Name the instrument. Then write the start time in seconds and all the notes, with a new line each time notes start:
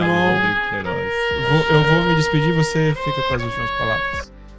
oboe
0.00 G#4
0.85 A#4
2.95 C5
3.38 C#5